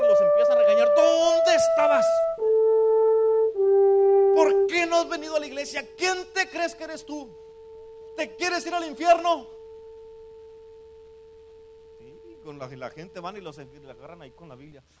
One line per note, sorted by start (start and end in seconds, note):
0.00 1.18 D5
1.20 2.37 E5
2.38 3.54 A4
3.54 4.72 G4
4.72 14.72 A4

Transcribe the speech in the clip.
y los empiezan a regañar. ¿Dónde estabas? ¿Por qué no has venido a la iglesia? ¿Quién te crees que eres tú? ¿Te quieres ir al infierno? con la, gente van y los agarran ahí con la Biblia.